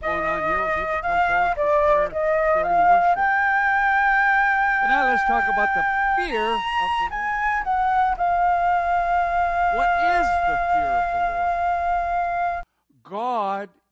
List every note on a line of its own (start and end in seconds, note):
0.01 1.02 D#5
1.02 1.55 F5
1.56 2.08 D5
2.12 2.63 D#5
2.63 3.15 F5
3.15 6.29 G5
6.29 7.08 A#5
7.10 7.63 G#5
7.63 8.16 F#5
8.17 12.63 F5